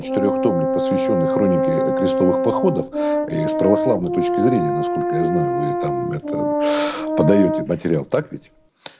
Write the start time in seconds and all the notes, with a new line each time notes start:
0.00 C4
2.92 D4
3.27 D#4
4.01 F4
6.23 D4
6.95 D#4